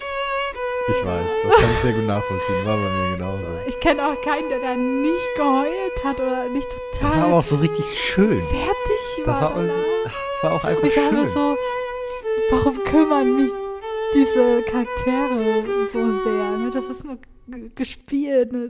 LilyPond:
\new Staff \with { instrumentName = "violin" } { \time 4/4 \tempo 4 = 113 cis''4 b'4 a'2 | b'4 cis''4 b'2~ | b'1~ | b'2 gis'4 b'4~ |
b'2 a'4 cis''4 | a'4 b'2 a'4 | g'2 a'2 | b'4 a'8 g'8 fis'2 | }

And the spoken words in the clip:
Ich Ja. weiß, das kann ich sehr gut nachvollziehen. War bei mir genauso. Ich kenne auch keinen, der da nicht geheult hat oder nicht Das war aber total auch so richtig schön. fertig war Das war, auch, danach. ach, das war auch einfach Und ich habe schön. so, warum kümmern mich diese Charaktere so sehr? Ne? Das ist nur gespielt, ne?